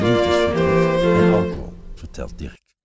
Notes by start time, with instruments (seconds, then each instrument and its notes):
0.00 cello A#3, viola A#3, violin F4 D5
0.53 cello E3, violin G4 C5
1.01 cello F3, viola A3, violin F4